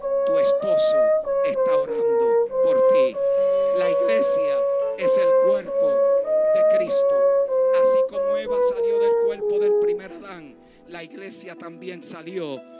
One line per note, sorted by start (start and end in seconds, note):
0.00 0.60 C#5
0.60 1.22 D#5
1.23 1.55 C#5
1.55 1.86 C5
1.86 2.49 A#4
2.49 3.12 C5
3.12 4.99 C#5
4.99 5.62 C5
5.64 6.24 C#5
6.24 6.86 D#5
6.86 7.47 C#5
7.47 8.10 C5
8.12 8.43 C#5
8.45 8.74 B4
8.74 9.37 A#4
9.38 10.00 G#4